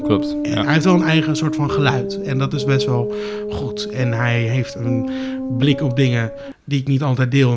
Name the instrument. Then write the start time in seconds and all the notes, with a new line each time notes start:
tuba
0.00 D4
0.81 D#4
1.67 G3
2.54 G#3
3.98 C#4
4.83 C4
5.69 C#4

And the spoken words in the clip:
Klopt. En Ja. Hij heeft wel een eigen soort van geluid. En dat is best wel goed. En hij heeft een blik op dingen die ik niet altijd deel.